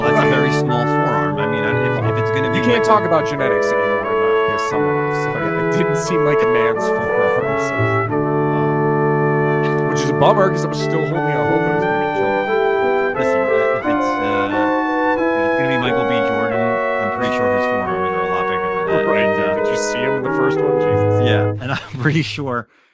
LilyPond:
<<
  \new Staff \with { instrumentName = "trumpet" } { \time 4/4 \tempo 4 = 89 d''4 a'4 b'4 cis''4~ | cis''4 d''4 cis''4 b'4~ | b'4 cis''4 d''4 e''4 | d''1 |
e''8 fis''4 g''2 e''8~ | e''8 fis''4 a''4 gis''4 fis''8~ | fis''8 e''4 dis''4 cis''4. | dis''4 b'4 ais'8 gis'4. | }
  \new Staff \with { instrumentName = "horn" } { \time 4/4 fis'2 gis'4 a'4~ | a'4 b'4 a'2 | gis'4 a'2~ a'8 g'8 | fis'1 |
g'8 a'4. b'8 g'4 c''8~ | c''8 d''16 c''16 b'8 c''8 b'4. cis''8~ | cis''4. b'4 ais'4.~ | ais'4. gis'8 g'4 dis'4 | }
  \new Staff \with { instrumentName = "trombone" } { \time 4/4 a4 d'2 e'4~ | e'2. fis'4 | e'2 a8 b8 cis'4 | a1~ |
a8 d'2 e'4 a'8 | g'8 f'4 fis'4 e'4 cis'8~ | cis'8 fis'2.~ fis'8 | dis'2 cis'8 b4. | }
  \new Staff \with { instrumentName = "tuba" } { \time 4/4 d2 cis8 b,8 a,4 | a4 gis4 a4 d4 | e4 a4 fis4 cis8 a,8 | d1~ |
d4 e8 fis8 g8 a8 b8 c'8 | a8 d'4 dis'4 e'4 ais8~ | ais4. b4 fis4. | g4 gis4 dis4 gis,4 | }
>>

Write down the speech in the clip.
That's right. a very small forearm. I mean, if well, if it's going to be, you can't Michael... talk about genetics anymore and not piss someone off. So yeah, it didn't seem like a man's forearm. So, um, which is a bummer because I was still holding out hope it was going to be Killmonger. But uh listen, uh, if it's uh, if it's going to be Michael B. Jordan, I'm pretty sure his forearms are a lot bigger than that. Right? And, uh, Did you see him in the first one? Jesus. Yeah, and I'm pretty sure